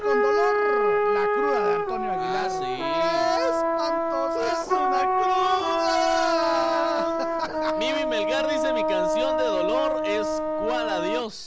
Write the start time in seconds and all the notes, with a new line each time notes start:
0.00 G#4
1.86 F#4
2.79 E4
4.69 F#4
5.60 E4
7.48 D#4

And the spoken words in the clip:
con dolor, la cruda de Antonio Aguilar. Ah, sí. ¡Qué espantosa es una cruda! Mimi Melgar dice mi canción de dolor es ¿Cuál adiós?